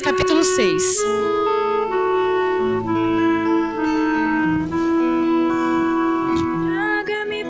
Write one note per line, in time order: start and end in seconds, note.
0.00 0.94 F#4
0.94 1.87 G#4
1.87 2.81 F#4
2.83 3.74 E4
3.74 4.67 D#4
4.67 7.02 E4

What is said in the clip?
capítulo 6. Traga-me